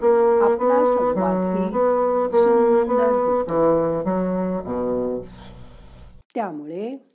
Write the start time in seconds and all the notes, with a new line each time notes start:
0.00 A#3
0.57 B3
1.14 F#3
1.71 B3
2.31 A#3
2.86 B3
3.46 E3
4.04 F#3
4.63 B2